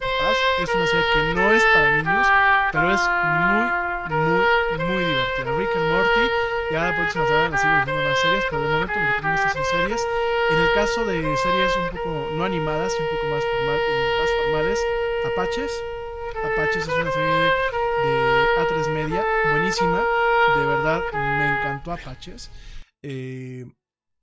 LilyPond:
\new Staff \with { instrumentName = "oboe" } { \time 4/4 \tempo 4 = 88 c''4 ais'4 a'4 g'4 | f'2 ais'4 c''4 | ais'2 gis'8 ais'8 g'8 c''8~ | c''8 ais'8 gis'8 g'8 c''8 ais'4.~ |
ais'8 c''4 ais'2~ ais'8~ | ais'1 | a'8. b'16 c''4 ais'2 | a'4 ais'2 gis'4 | }